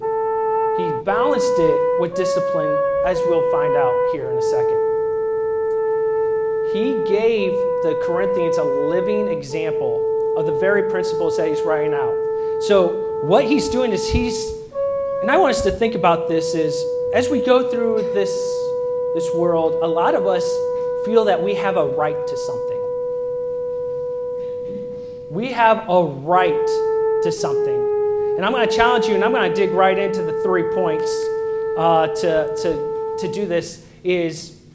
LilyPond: \new Staff \with { instrumentName = "horn" } { \time 4/4 \tempo 4 = 57 a'4 b'4 cis''4 b'4 | a'2. b'4~ | b'4 a'2.~ | a'2 cis''4 b'4~ |
b'1~ | b'1~ | b'4 a'4 gis'4 a'4~ | a'1 | }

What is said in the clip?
He balanced it with discipline, as we'll find out here in a second. He gave the Corinthians a living example of the very principles that he's writing out. So, what he's doing is he's, and I want us to think about this is as we go through this, this world, a lot of us feel that we have a right to something. We have a right to something. And I'm going to challenge you, and I'm going to dig right into the three points uh, to, to, to do this. Is